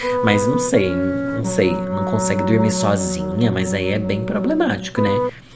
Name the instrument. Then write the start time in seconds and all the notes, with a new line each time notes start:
bassoon
0.00 B3
0.72 C#4
1.42 F#3
4.94 B3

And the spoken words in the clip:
Mas não sei, não sei. Não consegue dormir sozinha, mas aí é bem problemático, né?